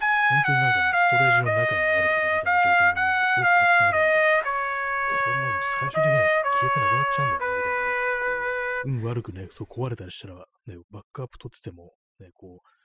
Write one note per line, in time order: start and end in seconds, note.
0.00 0.44 G#5
0.44 0.92 F#5
0.92 1.42 F5
1.45 2.44 D#5
2.45 2.94 F5
2.95 3.43 F#5
3.43 3.92 F5
3.92 4.42 D#5
4.44 5.93 C#5
5.94 6.43 D#5
6.43 7.40 C#5
7.40 8.88 B4